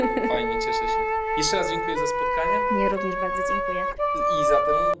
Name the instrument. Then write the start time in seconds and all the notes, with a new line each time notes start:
flute
0.00 A4
1.94 B4
2.95 C#5
3.97 D5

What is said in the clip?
Fajnie, cieszę się. Jeszcze raz dziękuję za spotkanie. Ja również bardzo dziękuję. I za tę